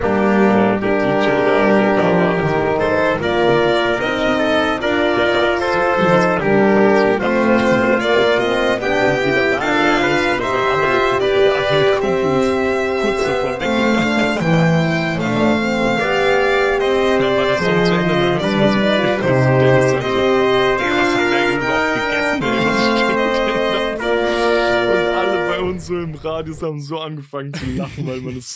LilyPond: <<
  \new Staff \with { instrumentName = "violin" } { \time 4/4 \tempo 4 = 75 g'4 ais'2~ ais'8 c''8 | d''4 dis''4 d''4 c''4 | ais'4 c''4 d''8 dis''8 g''4 | f''4 e''4 d''4 e''4~ |
e''4 f''4 g''4 f''4~ | f''4 dis''8 d''8 dis''4 d''4 | c''4 dis''4 f''4 g''4 | f''4 dis''4 d''2 | }
  \new Staff \with { instrumentName = "trumpet" } { \time 4/4 d'4 g'2~ g'8 a'8 | ais'4. a'8 ais'4 a'4 | g'4 f'2 g'4 | a'8 b'8 c''4 b'4 c''4~ |
c''1 | d''4 c''2 b'4 | g'4 c''4. ais'4. | c''2 ais'2 | }
  \new Staff \with { instrumentName = "horn" } { \time 4/4 ais4 d'2 dis'4 | f'4 dis'4 f'4. dis'8 | d'4 c'4 ais8 c'8 d'8 e'8 | f'4 g'2.~ |
g'4 c'8 d'8 e'4 d'8 c'8 | g'2 gis'8 f'8 d'8 dis'16 f'16 | dis'4 g'4 f'4 dis'8 d'8 | c'2 f'2 | }
  \new Staff \with { instrumentName = "double bass" } { \time 4/4 g4. gis8 g8 f8 dis4 | ais4 c'4 d'8 dis'8 f'8 f8 | g4 a4 ais4 b4 | d'4 dis'8 f'8 g'4 c'4~ |
c'8 b8 a4 e4 a4 | b4 c'4 f4 g4 | c4 c'4 d'4 dis'4 | a2 ais2 | }
>>